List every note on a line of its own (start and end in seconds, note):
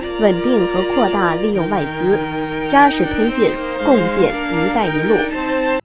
0.00 1.54 A#3
0.00 1.51 F4
0.00 1.52 D5
0.00 1.52 A#5
1.53 2.79 D#3
1.53 4.30 D#4
1.53 3.29 A#4
1.53 3.77 G5
2.79 3.04 D#4
3.04 3.27 D4
3.27 3.52 C4
3.27 4.30 C5
3.55 3.79 A#3
3.77 4.29 G#3
3.77 4.78 F5
4.29 4.79 A#3
4.29 4.81 D4
4.29 5.32 A#4
4.81 5.06 D#4
4.81 5.80 D#4
4.81 5.30 G5
5.06 5.31 D4
5.30 5.80 C4
5.30 5.80 C5
5.30 5.80 A5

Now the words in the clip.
稳定和扩大利用外资，扎实推进共建“一带一路”。